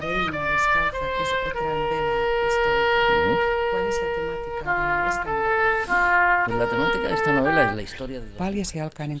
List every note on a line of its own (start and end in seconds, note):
0.00 0.31 D#5
0.32 0.92 D5
0.92 1.54 C5
1.54 4.63 A#4
4.64 5.25 F4
5.25 5.87 A4
5.87 6.48 F4
6.49 7.10 A#4
7.10 7.41 A4
7.44 7.75 G4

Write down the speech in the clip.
Reina Descalza es otra novela histórica. Mm. ¿Cuál es la temática de esta novela? Pues la temática de esta novela es la historia de Paljasjalkainen